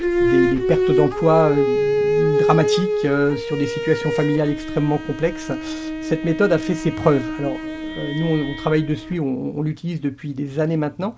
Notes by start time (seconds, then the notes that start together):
0.00 F4
0.57 F#4
1.10 G#4
3.30 A#4
4.43 D#4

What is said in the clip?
des, pertes d'emploi euh, dramatiques, euh, sur des situations familiales extrêmement complexes. Cette méthode a fait ses preuves. Alors, nous, on, travaille dessus, on, l'utilise depuis des années maintenant.